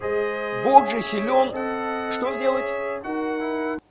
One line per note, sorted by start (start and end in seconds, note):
0.00 0.75 G#3
0.00 1.52 G#4
0.00 0.74 C5
0.00 0.76 D#5
0.74 1.51 C#4
0.74 1.49 C#5
0.74 1.52 E5
1.49 2.28 C4
1.49 2.25 A4
1.49 2.25 D#5
1.55 2.23 F#5
2.23 3.03 C#4
2.23 3.01 G#4
2.23 3.04 C#5
2.23 2.99 E5
3.03 3.79 D#4
3.03 3.40 F#4
3.03 3.79 A#4
3.03 3.79 F#5
3.40 3.78 E4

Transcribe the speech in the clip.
Бог же силен, что сделать?